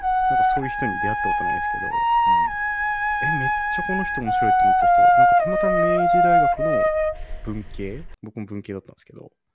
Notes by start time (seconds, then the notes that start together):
0.00 F#5
0.60 G#5
1.91 A#5
2.47 G#5
4.23 F#5
4.81 F5
5.39 D#5
5.97 F5
6.56 D#5